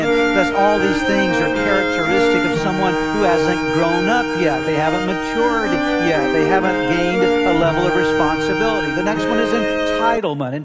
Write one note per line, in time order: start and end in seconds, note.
0.00 0.50 A#3
0.00 0.54 D4
0.00 1.00 A#4
0.00 0.52 F5
0.50 0.75 D#4
0.50 2.06 D#4
0.50 1.54 G5
0.80 1.04 D4
1.00 1.27 C4
1.00 2.02 C5
1.27 1.53 A#3
1.54 2.05 G#3
1.54 2.54 F5
2.06 2.55 A#3
2.06 2.57 D4
2.06 5.62 A#4
2.54 4.58 D#3
2.54 5.61 D#4
2.54 4.83 G5
4.62 5.37 D#4
4.85 5.08 F5
5.08 6.60 G5
5.37 5.61 D4
5.61 5.84 C4
5.61 6.11 D4
5.61 6.13 D5
5.84 6.09 B3
6.11 6.37 C4
6.11 7.13 D#4
6.11 6.62 G4
6.37 6.61 A#3
6.61 7.11 G#3
6.61 7.12 C5
6.61 7.65 F5
7.11 7.62 A#3
7.11 7.63 D4
7.11 9.15 A#4
7.63 9.15 D#3
7.63 10.17 D#4
7.63 9.14 G5
9.14 10.17 G#3
9.14 10.18 C5
9.14 10.16 D#5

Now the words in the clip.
And that's all these things are characteristic of someone who hasn't grown up yet. They haven't matured yet. They haven't gained a level of responsibility. The next one is entitlement.